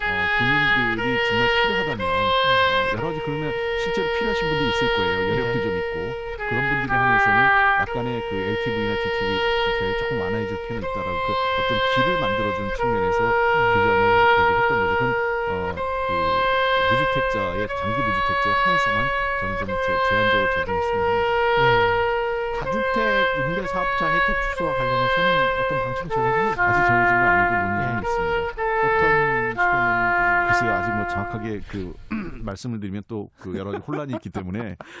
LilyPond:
\new Staff \with { instrumentName = "oboe" } { \time 4/4 \tempo 4 = 61 gis'4 ais'4 c''4 ais'4~ | ais'2~ ais'8 gis'8 g'4 | ais'2. c''4~ | c''4 ais'2. |
c''2 cis''2 | c''4 ais'2 c''4 | cis''4 c''4. a'8 f'4~ | f'8 ais'8 a'4 f'2 | }